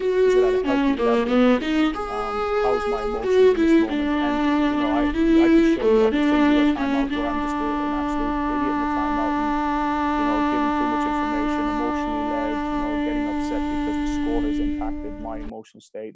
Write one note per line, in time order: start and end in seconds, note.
0.00 0.64 F#4
0.64 0.96 C#4
0.98 1.26 A#3
1.26 1.59 B3
1.61 1.93 D#4
1.94 3.23 G#4
3.23 3.55 F#4
3.55 3.88 E4
3.89 5.13 D4
5.13 5.78 E4
5.81 6.11 A3
6.11 6.76 D4
6.77 7.09 C#4
7.09 15.48 D4